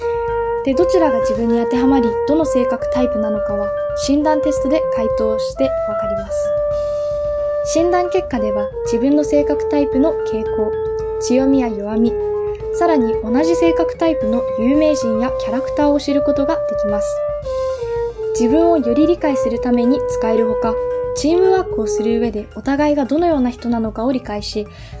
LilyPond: \new Staff \with { instrumentName = "horn" } { \time 4/4 \tempo 4 = 86 ais'4 c''4 ais'4. c''8 | d''2 c''2 | e''4 d''2. | c''8 ais'8 a'2.~ |
a'4 gis'4 a'4 b'4 | c''2. d''4~ | d''4 c''8 ais'8 a'4 d''8 c''8 | b'2~ b'8 a'8 gis'4 | }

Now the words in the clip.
で、どちらが自分に当てはまり、どの性格タイプなのかは診断テストで回答してわかります。診断結果では自分の性格タイプの傾向、強みや弱み、さらに同じ性格タイプの有名人やキャラクターを知ることができます。自分をより理解するために使えるほか、チームワークをする上でお互いがどのような人なのかを理解し、